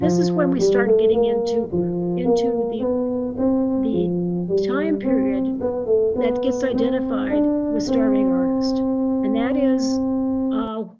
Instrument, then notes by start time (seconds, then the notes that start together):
tuba
0.00 F3
0.59 G3
0.85 A3
1.13 A#3
1.72 F3
2.24 A#3
2.79 B3
3.37 C4
3.92 F3
4.48 G3
5.03 C4
5.60 B3
5.86 A3
6.15 B3
6.73 C4
7.30 D4
7.87 C4